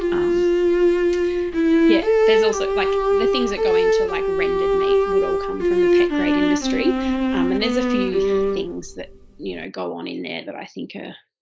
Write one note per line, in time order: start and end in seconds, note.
0.00 1.53 F4
1.53 2.02 E4
2.02 2.52 A4
2.52 3.54 G4
3.57 4.08 A4
4.08 5.60 G4
5.60 6.09 F4
6.09 6.60 D4
6.61 7.60 C4
7.60 8.11 B3
8.12 8.63 G3